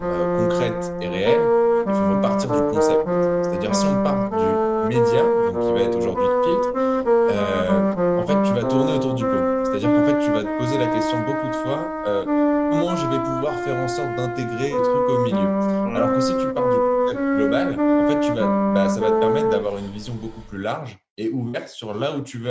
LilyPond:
\new Staff \with { instrumentName = "bassoon" } { \time 4/4 \tempo 4 = 98 f2 ais4 g4 | d8 dis8 f4 g4 a4 | ais4 ais,4 b4 c'8 ais8 | gis8 g8 f8 g8 c4 c'4 |
d'4 dis'2. | d'4 e'4 f'2 | b4 g4 c'4 b4 | cis'4 d'4 g4 a4 | }